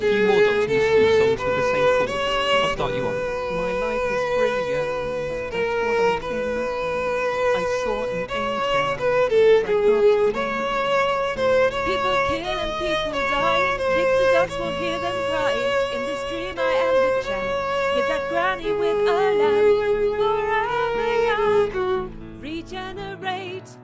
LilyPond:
\new Staff \with { instrumentName = "violin" } { \time 4/4 \tempo 4 = 87 gis'4 a'4 b'4 cis''4 | b'1 | ais'4 b'2. | cis''4 b'8 a'8 gis'4 cis''4~ |
cis''8 c''8 cis''4 dis''4 cis''4 | c''4 cis''2. | c''4 cis''2 gis'4~ | gis'2 ais'4 gis'8 fis'8 | }